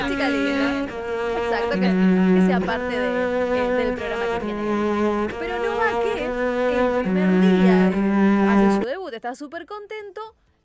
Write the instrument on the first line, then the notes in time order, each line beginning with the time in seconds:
cello
0.00 C#4
0.89 A#3
1.72 F#3
2.67 B3
3.97 A#3
4.40 G#3
5.30 A#3
6.18 B3
7.04 F#3
7.93 G3